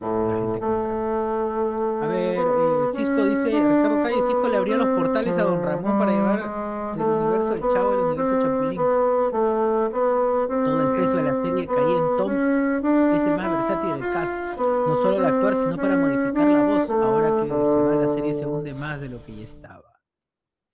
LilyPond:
\new Staff \with { instrumentName = "bassoon" } { \time 4/4 \tempo 4 = 103 a,4 a2. | b4 cis'4 d'4 b4 | c'4 f4 g4 gis4 | a4 b4 c'4 b4 |
a4 b4 c'2 | b4 cis'4 d'4 e'4 | f'4 b4 c'4 cis'4 | d'4 a4 d2 | }